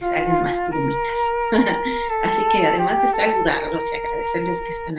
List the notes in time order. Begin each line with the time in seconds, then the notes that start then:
0.01 F4
0.71 A#4
2.09 A4
2.78 G4
3.12 A4
3.51 A#4